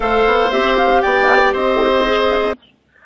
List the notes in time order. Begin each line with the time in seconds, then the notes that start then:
0.00 A3 A4 C5 F5
0.26 B3
0.50 C4 G4 E5
0.76 F5
1.01 B3 D5 G5
1.52 C4 C5 D#5
2.05 G#4